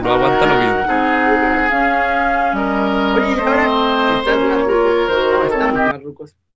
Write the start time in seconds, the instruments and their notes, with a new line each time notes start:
0.00 bassoon D#4, clarinet F#4, oboe A#4, flute F#5
0.84 bassoon C4, clarinet D#4, oboe G#4
1.69 bassoon C#4, clarinet C#4, flute F5
2.52 bassoon G3, oboe A#4, flute D#5
3.37 bassoon A3, clarinet C4, oboe C5
4.24 bassoon A#3, clarinet C#4, flute C#5
4.67 clarinet F4, oboe A#4
5.08 bassoon D#3, clarinet F#4, flute C5
5.50 clarinet C4, oboe A4, flute C#5
5.74 oboe G4, flute D#5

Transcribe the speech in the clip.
no aguanta lo mismo. Oye, y ahora que estás más ruco, bueno, estamos más rucos.